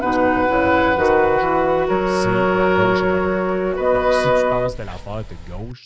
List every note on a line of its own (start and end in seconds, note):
0.00 0.48 B2
0.00 0.48 D#4
0.00 1.88 B4
0.00 1.88 F#5
0.48 0.96 C#3
0.48 0.95 E4
0.96 1.40 D#3
0.96 4.71 F#4
1.40 1.87 E3
1.88 3.77 F#3
1.88 3.75 A#4
1.88 3.76 C#5
3.75 4.71 B3
3.75 4.69 B4
3.75 4.72 D#5